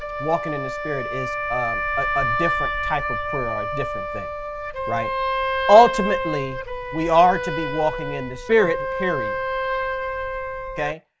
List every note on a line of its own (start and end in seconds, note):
0.00 4.74 D5
4.74 6.64 C5
6.65 8.55 B4
8.55 10.93 C5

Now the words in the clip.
walking in the spirit is um, a, a different type of prayer or a different thing, right? Ultimately, we are to be walking in the spirit. Period. Okay,